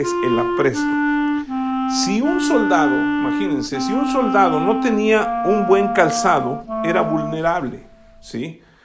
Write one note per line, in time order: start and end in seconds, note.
0.00 0.70 F4
0.70 1.44 D4
1.45 2.19 C4
2.20 3.68 D4
3.70 5.15 C4
5.15 6.63 A#3
6.65 7.39 A3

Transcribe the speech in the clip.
es el apresto. Si un soldado, imagínense, si un soldado no tenía un buen calzado, era vulnerable, ¿sí?